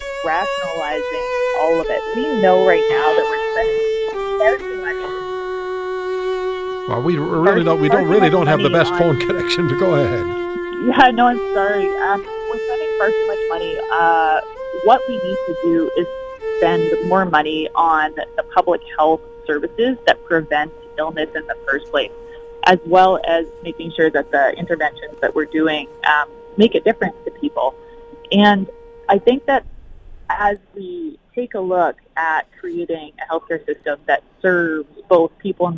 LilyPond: \new Staff \with { instrumentName = "violin" } { \time 4/4 \tempo 4 = 65 cis''4 b'4 a'2~ | a'8 g'8 fis'2.~ | fis'16 g'4 f'2~ f'8.~ | f'16 g'4 a'2~ a'8 c''16~ |
c''4.~ c''16 a'4 ais'4~ ais'16~ | ais'1~ | ais'1~ | ais'1 | }